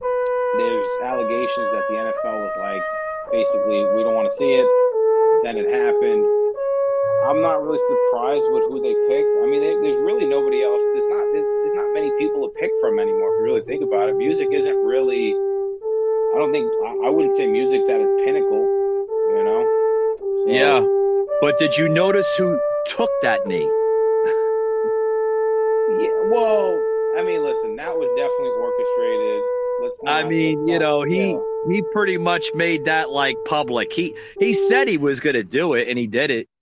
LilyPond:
\new Staff \with { instrumentName = "horn" } { \time 4/4 \tempo 4 = 55 b'4 cis''4 dis''4 cis''4 | b'8 a'8 gis'4 cis''4 b'8 a'8 | gis'2.~ gis'8 a'8~ | a'8 g'2 a'4 g'8~ |
g'4. a'4 g'4 d''8~ | d''4 cis''8 a'2~ a'8~ | a'4. b'2 a'8~ | a'2.~ a'8 g'8 | }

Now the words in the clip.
there's allegations that the NFL was like, basically, we don't want to see it. Then it happened. I'm not really surprised with who they picked. I mean, they, there's really nobody else. There's not there's, there's not many people to pick from anymore. If you really think about it, music isn't really. I don't think I, I wouldn't say music's at its pinnacle. You know. So, yeah. But did you notice who took that knee? Yeah. Well, I mean, listen, that was definitely orchestrated. Let's. Not, I mean, you not- know, he yeah. he pretty much made that like public. He he said he was going to do it and he did it.